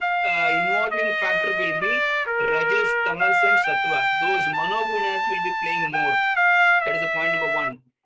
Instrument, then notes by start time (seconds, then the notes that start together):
trumpet
0.01 F5
0.90 D#5
1.80 D5
2.26 A#4
3.19 F5
3.63 G5
4.53 A5
5.92 G5
6.36 F5
6.81 E5